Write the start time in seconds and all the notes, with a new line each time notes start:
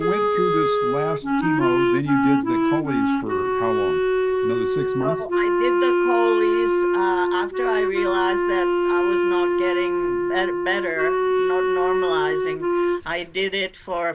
0.00 G#4
1.21 C#4
1.40 D#4
1.59 F4
2.04 C#4
2.43 E4
2.82 C#4
3.26 F#4
5.28 F4
7.50 F#4
7.91 F4
10.95 F#4
12.58 F4